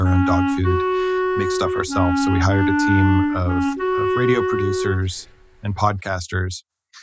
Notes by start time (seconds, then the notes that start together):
0.00 C#4
0.61 F#4
1.86 C#4
2.46 D4
3.44 C#4
3.76 F#4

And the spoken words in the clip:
our own dog food, make stuff ourselves. So we hired a team of, of radio producers and podcasters